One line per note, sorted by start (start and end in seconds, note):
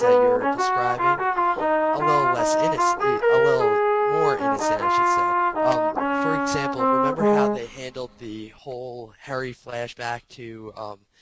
0.00 0.40 B3
0.41 0.57 C#4
0.57 0.97 F#4
0.98 1.18 F4
1.18 1.36 F#4
1.36 1.56 F4
1.59 1.99 D#4
1.99 2.37 F4
2.37 2.77 D#4
2.77 2.97 F4
3.00 3.20 G#4
3.21 3.59 A#4
3.59 4.38 G#4
4.38 4.58 C#4
4.59 4.79 D#4
4.80 5.54 F4
5.54 5.94 D#4
5.98 6.77 C#4
6.77 7.17 C4
7.19 7.59 G#3